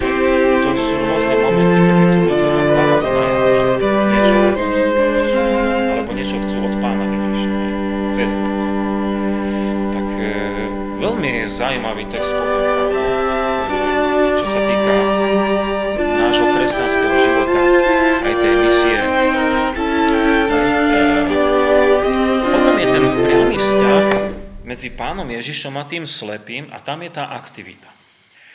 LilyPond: <<
  \new Staff \with { instrumentName = "violin" } { \time 4/4 \tempo 4 = 79 c''2. d''4 | dis''4 d''4 c''4 f''4 | g''1~ | g''1~ |
g''4 a''2 ais''4~ | ais''4 a''4 g''4 a''4 | g''2 a''8 g''8 f''4 | d''4 dis''2 d''4 | }
  \new Staff \with { instrumentName = "violin" } { \time 4/4 g'4 a'2~ a'8 b'8 | c''4 b'4 c''2 | b'1~ | b'1 |
d''4 e''4 d''2~ | d''2~ d''8 c''4. | d''4 c''8 ais'8 a'2 | g'4. f'8 g'8 a'8 b'4 | }
  \new Staff \with { instrumentName = "viola" } { \time 4/4 e'2 f'2 | g'4. f'8 dis'8 d'8 c'4 | d'1~ | d'1 |
g'2 fis'4 g'4~ | g'4 f'4 g'4 f'8 e'8 | f'4 dis'4 e'4 d'4~ | d'4 c'8 d'8 dis'8 f'8 g'4 | }
  \new Staff \with { instrumentName = "cello" } { \time 4/4 c'4 a4 f4 d4 | c4 g4 gis2 | g1~ | g1 |
b4 c'4 d'4 g4~ | g4 d'4 e'4 f'4 | ais4 c'4 cis'4 d'4 | b4 c'4 c4 g4 | }
>>